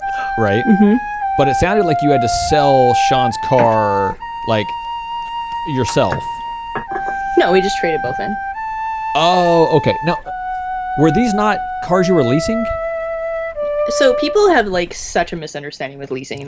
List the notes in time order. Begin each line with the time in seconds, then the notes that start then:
0.00 G5
0.83 G#5
1.22 G5
1.66 F5
2.48 G5
3.30 A5
4.19 A#5
6.87 G5
8.53 A5
10.23 F#5
11.87 E5
13.54 D5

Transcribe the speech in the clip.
right? Mm-hmm. But it sounded like you had to sell Sean's car like yourself. No, we just traded both in. Oh, okay. Now, were these not cars you were leasing? So people have like such a misunderstanding with leasing.